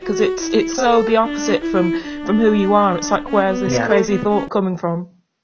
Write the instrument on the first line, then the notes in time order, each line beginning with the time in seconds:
viola
0.01 F#4
0.39 E4
0.81 A4
1.23 D4
1.61 E4
2.03 D4
3.27 C#4
3.46 B3
3.86 A3
4.07 B3
4.30 C#4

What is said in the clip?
Because it's it's so the opposite from from who you are. It's like where's this Yeah. crazy thought coming from?